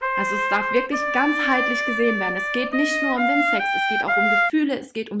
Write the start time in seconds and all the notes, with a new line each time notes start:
0.01 C5
0.91 D5
2.71 D#5
3.17 F5
3.59 G5
4.07 F5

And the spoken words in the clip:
Also es darf wirklich ganzheitlich gesehen werden. Es geht nicht nur um den Sex, es geht auch um Gefühle, es geht um